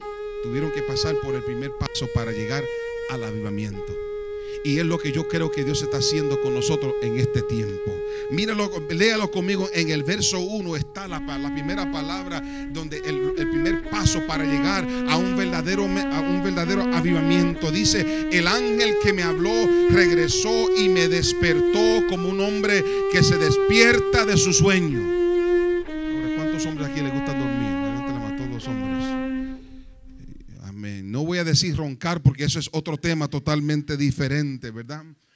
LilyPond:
\new Staff \with { instrumentName = "viola" } { \time 4/4 \tempo 4 = 65 gis'2 ais'2 | gis'1~ | gis'1 | cis'2 fis'8 e'8 dis'8 cis'8 |
b4 cis'4 b8 cis'8 dis'4 | gis'8. fis'16 f'4 fis'4 f'4 | g'2. f'4 | dis'4 cis'2 c'4 | }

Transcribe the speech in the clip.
tuvieron que pasar por el primer paso para llegar al avivamiento. Y es lo que yo creo que Dios está haciendo con nosotros en este tiempo. Míralo, léalo conmigo. En el verso 1 está la, la primera palabra donde el, el primer paso para llegar a un verdadero, a un verdadero avivamiento. Dice, el ángel que me habló regresó y me despertó como un hombre que se despierta de su sueño. Ahora, ¿cuántos hombres aquí le gustan dormir? Levanten la mano, todos los hombres. No voy a decir roncar porque eso es otro tema totalmente diferente, ¿verdad?